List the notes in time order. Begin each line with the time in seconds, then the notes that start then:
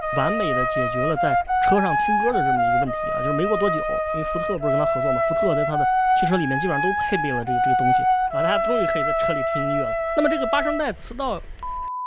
0.00 D#5
1.15 F5
1.47 F#5
1.74 G#5
2.31 F#5
2.57 F5
2.85 D#5
4.59 E5
5.71 F#5
6.28 G#5
7.44 F#5
8.29 E5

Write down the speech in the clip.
完美的解决了在车上听歌的这么一个问题啊，就是没过多久，因为福特不是跟他合作嘛，福特在他的汽车里面基本上都配备了这个这个东西啊，大家终于可以在车里听音乐了。那么这个八声带磁道，